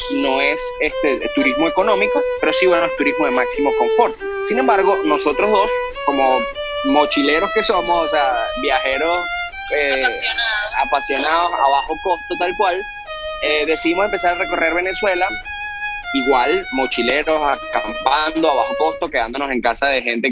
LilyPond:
\new Staff \with { instrumentName = "violin" } { \time 4/4 \tempo 4 = 101 b'4. c''8 d''4 b'4 | c''4 b'4 a'4 g'4~ | g'4 b'4 cis''4 d''4 | e''4 d''4 dis''4 f''4 |
g''2 gis''4 ais''4 | gis''2 dis''4 f''4~ | f''4 fis''4 gis''4 f''4 | fis''8 f''8 dis''2 cis''4 | }